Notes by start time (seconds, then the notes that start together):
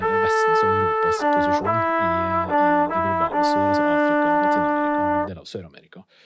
0.01 A4
1.20 D4
1.65 E4
2.48 D4
2.89 E4
3.32 D4